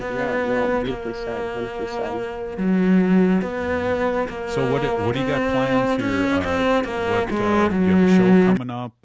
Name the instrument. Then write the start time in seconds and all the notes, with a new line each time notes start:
cello
0.00 B3
0.86 A#3
2.57 F#3
3.42 B3
4.28 A#3
5.14 C4
6.00 C#4
6.44 C4
6.84 A#3
7.30 G#3
7.70 F#3